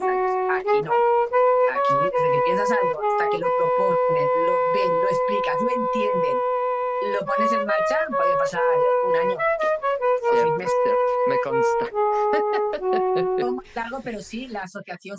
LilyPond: \new Staff \with { instrumentName = "saxophone" } { \time 4/4 \tempo 4 = 141 fis'4. gis'8 ais'4 b'4 | cis''4 b'2 gis'4 | b'1~ | b'1~ |
b'4 cis''4 dis''4 cis''4 | b'2 e''8 dis''8 cis''8 b'8 | ais'4 b'2 ais'4 | gis'2 fis'2 | }